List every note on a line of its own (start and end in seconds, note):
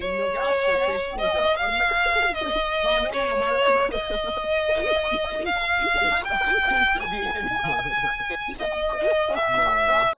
0.00 1.17 C#5
1.18 1.56 D#5
1.56 2.33 F5
2.33 3.11 D#5
3.13 3.91 C#5
3.91 5.45 D#5
5.45 6.23 F5
6.24 6.99 G5
6.99 8.55 G#5
8.59 9.35 D#5
9.35 10.13 E5